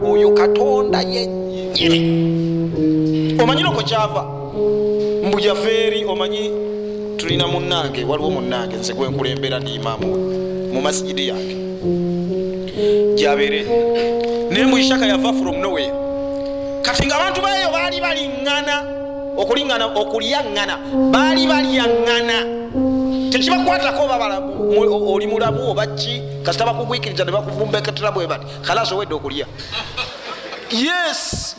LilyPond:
\new Staff \with { instrumentName = "tuba" } { \time 4/4 \tempo 4 = 66 gis4 fis4 e4 dis4 | cis4 gis2. | cis4 fis4 cis4 fis4~ | fis4 f8 fis8 gis4 ais4 |
c'4 cis'2.~ | cis'2. c'4 | ais4 c'4 cis'4 gis4 | cis1 | }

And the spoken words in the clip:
oyo katonda yennyini. Omanyi noko kyava? Mbu yava eri omanyi tulina munange waliwo munange nze gwenkulembera ndi imaamu we mu masigidi yange gyabeere. Naye mbu ishaka yava from nowhere. Kati nga abantu baeyo baali baliŋŋana okulyaŋŋana baali balyaŋŋana tekibakwatako babala oli mulamu oba ki kasita bakugwikiriza ne bakuvumbeketera bwe bati khalas owedde okulya. Yes